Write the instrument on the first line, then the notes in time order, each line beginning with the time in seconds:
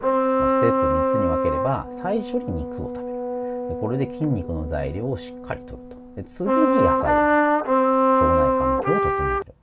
trombone
0.02 C4
1.76 B3
6.45 C4
7.05 D4
7.65 C4
8.83 G4